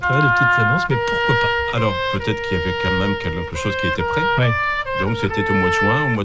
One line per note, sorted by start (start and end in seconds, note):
0.01 0.89 F4
0.89 1.75 A#4
1.75 2.19 C5
2.19 3.51 A#4
3.53 3.97 C5
3.98 4.41 A#4
4.41 4.85 D5
4.85 5.06 C5
5.06 5.28 A#4
5.29 6.17 A4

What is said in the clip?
travers des petites annonces, mais pourquoi pas? Alors peut-être qu'il y avait quand même quelque chose qui était prêt. Ouais. Donc c'était au mois de juin. Au mois